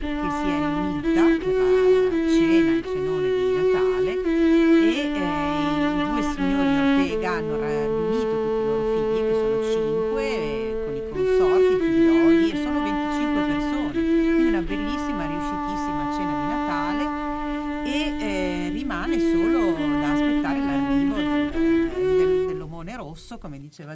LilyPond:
\new Staff \with { instrumentName = "viola" } { \time 4/4 \tempo 4 = 85 d'4. e'8 fis'4 e'4 | fis'2 e'4 d'4~ | d'4 cis'4 a2~ | a2.~ a8. fis'16~ |
fis'8. e'4 d'2 e'16~ | e'8. d'2.~ d'16~ | d'2. e'4 | d'4 cis'4 d'8 e'8 fis'4 | }